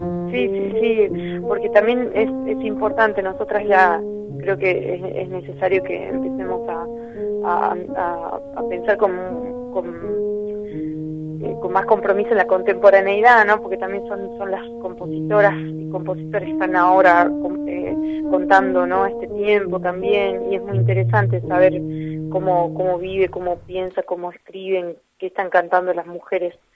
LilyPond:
\new Staff \with { instrumentName = "tuba" } { \time 4/4 \tempo 4 = 84 f8 g8 a8 f8 ais4 c'4 | cis'4 gis4 cis2 | cis'8 c'8 ais4 gis4 cis'4 | ais4 b4 gis4 dis4 |
ais1~ | ais4 dis2 dis'4 | d'4 dis'8 d'8 c'8 ais8 gis8 f8 | ais4 ais,4 dis2 | }